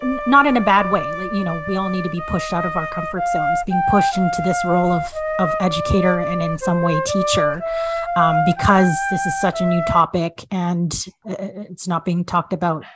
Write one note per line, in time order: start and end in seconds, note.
0.00 2.16 D5
2.16 3.14 D#5
3.15 3.64 F5
3.70 4.12 G5
4.12 5.09 F5
5.12 5.59 D#5
5.59 6.57 D5
6.60 7.06 C5
7.06 7.55 D5
7.59 8.05 E5
8.05 8.54 F5
8.55 9.53 G5
9.53 10.00 E5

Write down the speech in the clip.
not in a bad way like you know we all need to be pushed out of our comfort zones being pushed into this role of of educator and in some way teacher um, because this is such a new topic and uh, it's not being talked about